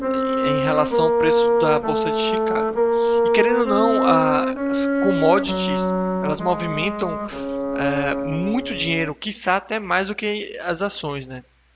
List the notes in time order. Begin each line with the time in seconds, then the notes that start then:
0.00 C4
0.90 A#3
1.82 A3
2.74 A#3
3.64 C4
4.54 C#4
5.46 F#3
6.38 G#3
7.30 C#3